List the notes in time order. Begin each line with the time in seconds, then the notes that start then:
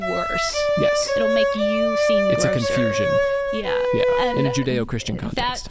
0.00 E5
0.53 D5
1.06 C#5
1.58 D5
2.61 C#5
3.63 B4